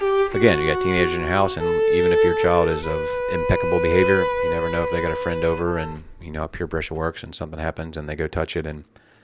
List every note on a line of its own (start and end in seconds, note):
0.00 0.31 G4
0.32 1.57 F#4
1.58 2.82 A4
2.82 5.63 B4
5.64 5.95 A4